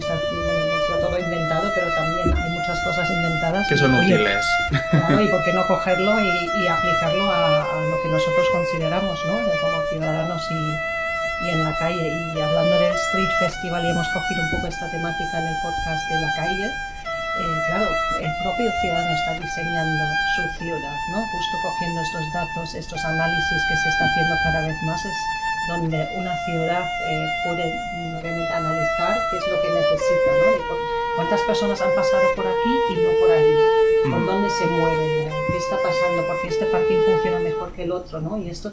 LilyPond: \new Staff \with { instrumentName = "violin" } { \time 4/4 \tempo 4 = 51 d''4 e''4 f''4 g''8 f''8 | e''4 f''8 e''8 d''8 c''4 d''8~ | d''8 e''2 d''8 e''8 fis''8~ | fis''8 g''2 e''4 f''8~ |
f''8 g''4 a''2 g''8~ | g''4 a''4 f''2 | e''4 d''8 c''8 ais'4 c''8 ais'8 | a'4 ais'4 c''4 a'4 | }